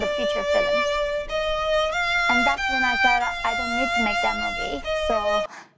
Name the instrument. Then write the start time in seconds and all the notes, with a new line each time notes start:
violin
0.00 D5
1.29 D#5
1.92 F5
2.57 G5
3.20 F5
4.84 D#5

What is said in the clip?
the future films. And that's when I said I don't need to make that movie. So